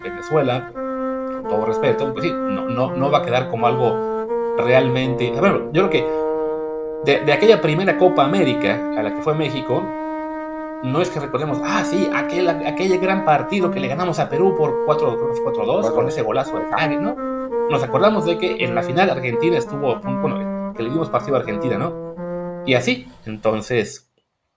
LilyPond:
\new Staff \with { instrumentName = "bassoon" } { \time 4/4 \tempo 4 = 84 f'4 c'4 a4 c'4 | f4 a4 ais4 ais,4 | dis2 dis'4 d'4~ | d'4 dis'2. |
d'2 dis'4 g8 gis8 | ais2 dis4 dis'8 d'8 | c'8 ais8 a4 f4 ais8 gis8 | g4 gis4 e4 f4 | }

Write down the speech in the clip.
Venezuela, con todo respeto, pues sí, no, no, no va a quedar como algo realmente... Bueno, yo creo que de aquella primera Copa América a la que fue México, no es que recordemos, ah, sí, aquel, aquel gran partido que le ganamos a Perú por 4-2 con ese golazo de Zague, ¿no? Nos acordamos de que en la final Argentina estuvo, bueno, que le dimos partido a Argentina, ¿no? Y así, entonces,